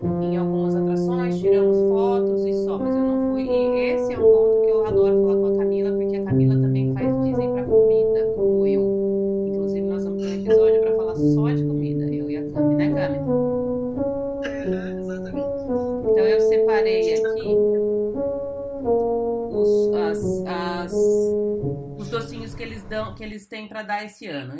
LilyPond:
\new Staff \with { instrumentName = "tuba" } { \time 4/4 \tempo 4 = 86 f2 g2 | c'4 b4 a4 g4~ | g4 c4 c'8 b8 a4 | g2. a4 |
d2 d'8 cis'8 b4 | cis'4 fis4 cis'8 b8 a4~ | a4 gis4 cis'4 ais4 | gis4 fis4 gis4 cis4 | }